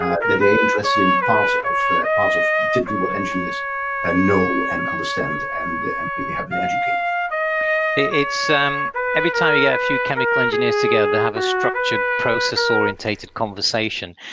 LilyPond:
\new Staff \with { instrumentName = "trumpet" } { \time 4/4 \tempo 4 = 148 gis'8 ais'8 b'4 cis''4 b'4 | cis''4 dis''2 cis''4~ | cis''1~ | cis''1 |
f''2 dis''2 | cis''2 b'4 ais'4 | b'4 ais'4 gis'2 | fis'4 b'2 ais'4 | }